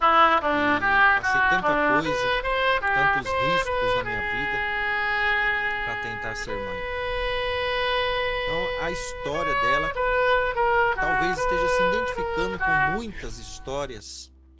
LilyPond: \new Staff \with { instrumentName = "oboe" } { \time 4/4 \tempo 4 = 148 e'4 d'4 g'4 fis'4 | d'4 b'4 c''4 g'4 | c''4 b'4 gis'2~ | gis'1 |
b'1~ | b'2. cis''4~ | cis''8 b'4. ais'4 fis'4 | b'2 ais'4 fis'4 | }